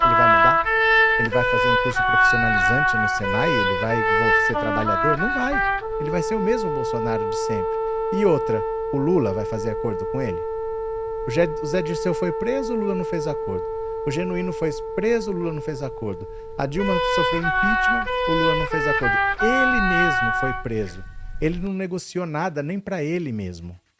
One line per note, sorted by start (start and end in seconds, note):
0.00 0.64 E4
0.64 1.28 A4
1.31 1.94 B4
1.94 3.22 F#4
3.22 3.86 B4
3.89 4.53 A4
4.53 4.84 D4
4.84 5.16 E4
5.18 5.50 F#4
5.50 5.81 G4
5.81 16.78 A4
16.78 17.42 B4
17.42 18.05 F#4
18.05 18.70 B4
18.70 19.02 A4
19.02 19.34 G4
19.38 20.67 F#4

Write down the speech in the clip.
Ele vai mudar? Ele vai fazer um curso profissionalizante no Senai? Ele vai ser trabalhador? Não vai. Ele vai ser o mesmo Bolsonaro de sempre. E outra, o Lula vai fazer acordo com ele? O Zé, o Zé Dirceu foi preso, o Lula não fez acordo. O Genuíno foi preso, o Lula não fez acordo. A Dilma sofreu impeachment, o Lula não fez acordo. Ele mesmo foi preso. Ele não negociou nada nem para ele mesmo.